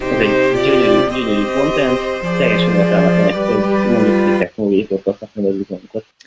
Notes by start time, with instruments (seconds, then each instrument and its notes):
0.00 cello C3, viola D#4, violin G4 C5
0.53 viola F4, violin D5
1.09 cello C4, viola G4, violin C5 D#5
2.22 cello F3, viola G#4, violin D5
3.33 cello G3, viola G4, violin B4
3.89 viola F4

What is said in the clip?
Ez egy gyönyörű, gyönyörű content, teljesen értelmetlen egy, egy mondjuk, hogy a technológiai podcastnak nevezzük magunkat.